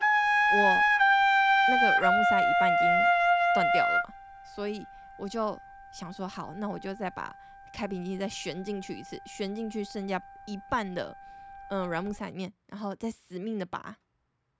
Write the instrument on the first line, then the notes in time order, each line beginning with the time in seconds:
trumpet
0.00 G#5
0.99 G5
2.02 F5
4.05 G5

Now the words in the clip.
我。那个软木塞一半已经断掉了嘛，所以我就想说，好，那我就再把开瓶器再旋进去一次，旋进去剩下一半的嗯软木塞里面，然后再死命的拔，